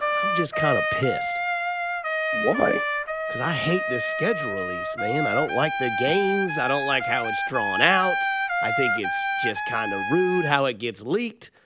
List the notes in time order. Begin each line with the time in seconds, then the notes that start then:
0.00 D5
0.52 D#5
1.02 F5
2.03 D#5
2.54 D5
3.06 D#5
4.97 F5
5.48 G5
6.48 G#5
6.99 F5
7.24 G5
7.53 G#5
8.02 G5
8.48 F5
9.03 G5
9.54 G#5